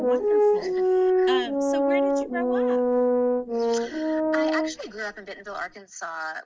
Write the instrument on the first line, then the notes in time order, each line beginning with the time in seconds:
horn
0.00 B3
0.19 G#4
0.62 F#4
1.44 C#4
2.28 B3
3.47 A#3
3.91 D#4